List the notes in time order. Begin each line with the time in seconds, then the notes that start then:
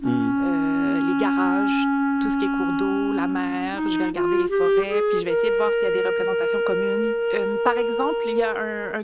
0.00 C#4
3.73 D#4
4.13 F4
4.48 G4
4.87 G#4
5.23 A#4